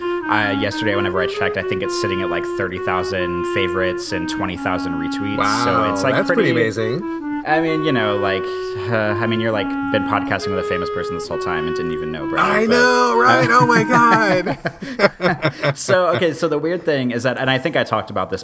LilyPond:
\new Staff \with { instrumentName = "clarinet" } { \time 4/4 \tempo 4 = 133 f'8 dis'8 cis'8 dis'8 f'8 g'8 gis'8 fis'8 | f'2 fis'4 f'4~ | f'4 dis'4 cis'2~ | cis'2. fis'8 e'8 |
d'8 e'8 fis'2. | f'4 cis'2 gis'4~ | gis'4 fis'2 e'8 fis'8 | gis'4 fis'8 e'8 dis'2 | }